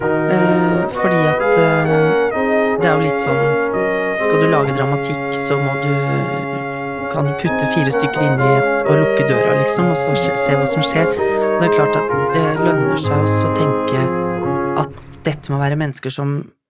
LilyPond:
<<
  \new Staff \with { instrumentName = "trumpet" } { \time 4/4 \tempo 4 = 129 ais'2 dis''4 f''4 | fis''4 dis''4 f''2 | dis''2 f''2~ | f''2.~ f''8 fis''8 |
gis''4 fis''4 f''4 dis''4~ | dis''4 f''2. | dis''8 cis''8 c''4 ais'8 c''16 cis''16 ais'4 | gis'1 | }
  \new Staff \with { instrumentName = "horn" } { \time 4/4 fis'2 b'2 | ais'4 gis'2 ais'4~ | ais'4 gis'2.~ | gis'1~ |
gis'4 ais'8 c''8 cis''2 | c''4 cis''2~ cis''8 c''8 | ais'4 gis'2 g'4 | dis'2 f'2 | }
  \new Staff \with { instrumentName = "trombone" } { \time 4/4 dis'2 fis'4 gis'4 | cis'4 dis'4 cis'2~ | cis'4 c'4 cis'2~ | cis'1 |
dis'4 cis'8 dis'8 f'8 cis'8 ais'4 | gis'2. cis'4 | dis'2 f'4 dis'8 cis'8 | c'2. cis'4 | }
  \new Staff \with { instrumentName = "tuba" } { \time 4/4 dis4 dis'8 cis'8 b4 gis4 | ais4 c'4 cis'4 ais4 | fis4 gis4 cis2~ | cis2. cis'4 |
c'4 ais4 gis4 g4 | gis4 cis4 cis'8 c'8 ais8 gis8 | g4 gis4 cis4 dis4 | gis,4 gis4 f4 cis4 | }
>>